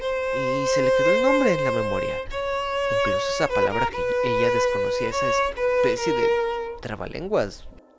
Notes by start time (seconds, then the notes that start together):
0.00 C5
2.30 C#5
3.49 B4
3.70 A#4
3.92 B4
5.11 C#5
5.56 B4
5.96 A#4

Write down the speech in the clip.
Y se le quedó el nombre en la memoria. Incluso esa palabra que ella desconocía, esa especie de trabalenguas,